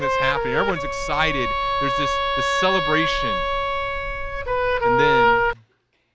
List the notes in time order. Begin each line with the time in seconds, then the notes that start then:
0.00 C5
0.34 A#4
0.75 C#5
4.45 B4
4.80 A#4